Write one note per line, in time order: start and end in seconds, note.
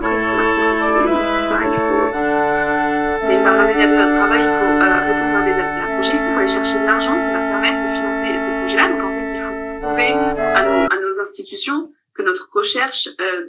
0.00 0.54 A2
0.00 2.11 E4
0.00 1.04 A4
0.00 0.80 C#5
0.56 1.08 A3
0.80 1.06 D5
1.04 1.58 G#3
1.04 1.58 B4
1.04 1.59 E5
1.58 2.11 A3
1.58 10.35 A4
1.58 2.12 C#5
2.12 3.18 D3
2.12 3.18 D4
2.12 3.18 F#5
3.19 3.72 A3
3.19 3.71 C#4
3.19 3.72 E5
3.71 5.84 D4
3.71 4.25 D4
3.71 5.83 F#5
4.27 5.84 D3
5.83 9.80 A3
5.83 9.83 C#4
5.83 9.81 E5
9.80 10.60 D3
9.80 10.07 D4
9.80 10.34 F#5
10.07 10.34 C#4
10.35 10.62 B3
10.35 10.62 G#4
10.35 10.88 E5
10.60 10.87 C#3
10.60 10.88 C#4
10.60 10.88 A#4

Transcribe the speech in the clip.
Après, il faut la concrétiser. Donc, pour ça, il faut c'est part indéniable de notre travail. Il faut euh, répondre à des appels à projets. Il faut aller chercher de l'argent qui va permettre de financer ces projets-là. Donc en fait, il faut prouver à nos, à nos institutions que notre recherche euh,